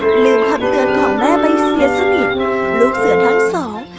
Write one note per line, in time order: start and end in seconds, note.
0.00 0.59 A3
0.00 0.59 E4
0.00 0.59 A4
0.00 0.59 C5
0.59 0.89 B3
0.59 2.36 D4
0.59 1.18 G4
0.59 1.18 B4
0.89 1.19 C4
1.18 1.76 D4
1.18 1.77 F#4
1.18 1.76 A4
1.76 2.34 B3
1.76 2.95 G4
1.76 2.38 F5
2.34 2.93 C4
2.34 3.53 C4
2.34 2.93 E5
2.93 3.55 A3
2.93 3.54 A4
2.93 3.52 F5